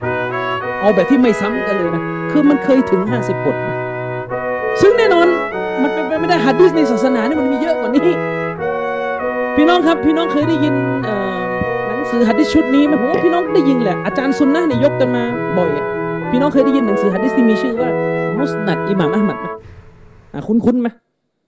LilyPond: <<
  \new Staff \with { instrumentName = "trumpet" } { \time 4/4 \tempo 4 = 98 b'8 cis''8 dis''4 e''8 dis''8 cis''4~ | cis''4 b'2 dis''4 | e''4 fis''4 gis''4 fis''4~ | fis''4 e''4 fis''4 dis''4 |
cis''4 b'4 dis''2 | e''4 dis''4 cis''2 | b'2. cis''4 | dis''4 e''4 b'4 cis''4 | }
  \new Staff \with { instrumentName = "horn" } { \time 4/4 fis'4 b'2. | ais'4 fis'2 b'4~ | b'4 a'4 gis'4 cis''4 | b'2 cis''4 b'4 |
ais'4 fis'4 b'2~ | b'2. ais'4 | fis'4 gis'4. fis'8 e'4 | fis'4 gis'2 a'4 | }
  \new Staff \with { instrumentName = "trombone" } { \time 4/4 dis'8 e'8 fis'4 gis'2 | fis'8 e'8 dis'2 fis'4 | b8 cis'8 dis'4 e'2 | dis'4 gis'4 fis'2~ |
fis'4 dis'4 fis'2 | e'4 fis'4 gis'4 fis'8 e'8 | dis'4 e'4. d'8 cis'8 b8 | a4 b4 e'2 | }
  \new Staff \with { instrumentName = "tuba" } { \time 4/4 b,4 b8 ais8 gis8 fis8 e4 | fis4 b,2 b8 a8 | gis4 fis4 e4 a4 | b4 e4 ais4 b4 |
fis4 b,4 b4 ais4 | gis4 fis4 e4 fis4 | b,4 e8 fis8 e4 a8 gis8 | fis4 e2 a4 | }
>>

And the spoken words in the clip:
เอาแบบที่ไม่ซ้ำกันเลยนะ คือมันเคยถึงห้าสิบบทไหมซึ่งแน่นอนมันเป็นไปไม่ได้ฮัดดิสในศาสนาเนี่ยมันมีเยอะกว่านี้พี่น้องครับ พี่น้องเคยได้ยินหนังสือฮัดดิสชุดนี้ไหมผมว่าพี่น้องได้ยินแหละอาจารย์ซุนนะเนี่ยยกกันมาบ่อยอะพี่น้องเคยได้ยินหนังสือฮัดดิสที่มีชื่อว่ามุสนัดอิหม่ามอัลมัดไหมคุ้นคุ้นไหม